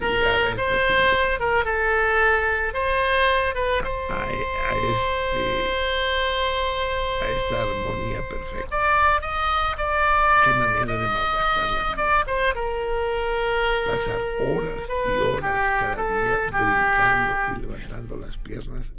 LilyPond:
\new Staff \with { instrumentName = "oboe" } { \time 4/4 \tempo 4 = 109 ais'4 c''4. ais'8 a'4~ | a'4 c''4. b'8 c''4~ | c''1~ | c''2.~ c''8. d''16~ |
d''8. dis''4 d''2 dis''16~ | dis''4.~ dis''16 d''8 c''8 ais'4~ ais'16~ | ais'2. b'4 | g'4 a'4 g'2 | }